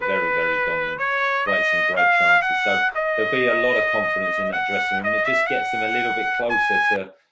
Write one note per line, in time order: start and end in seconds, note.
0.00 0.98 B4
0.98 1.46 C#5
1.46 1.95 D#5
1.96 2.41 F5
2.41 2.90 F#5
2.94 4.52 D#5
4.52 5.01 F#5
5.03 5.25 D#5
5.25 5.46 E5
5.46 6.43 F#5
6.48 6.96 G#5